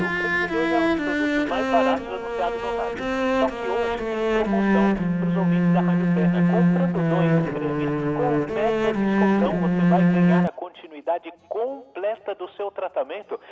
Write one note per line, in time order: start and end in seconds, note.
0.00 0.49 F4
0.49 0.97 E4
0.97 1.47 D4
1.50 1.97 C4
1.97 2.97 A#3
2.98 3.48 C4
3.49 3.98 A#3
3.98 4.45 A3
4.45 4.95 G3
4.98 6.95 F3
6.95 7.45 E3
7.50 8.48 D3
8.48 8.94 A3
8.94 9.44 G3
9.51 10.47 F3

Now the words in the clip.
O Creme MD já é um dos produtos mais baratos anunciado no rádio. Só que hoje tem promoção para os ouvintes da Rádio Terra. Comprando dois cremes com mega descontão, você vai ganhar a continuidade completa do seu tratamento,